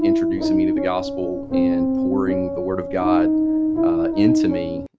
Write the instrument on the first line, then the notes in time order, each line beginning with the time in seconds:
tuba
0.00 E4
0.40 D#4
0.75 C#4
1.51 C4
2.27 C#4
3.00 D#4
3.76 E4
4.12 D#4
4.48 C#4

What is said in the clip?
introducing me to the gospel and pouring the Word of God uh, into me